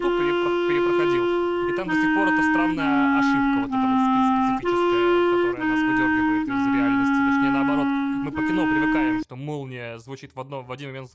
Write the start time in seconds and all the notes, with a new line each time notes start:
0.00 F4
1.85 D#4
2.75 C#4
3.68 C4
4.62 F4
5.57 D#4
6.45 C#4
8.32 D#4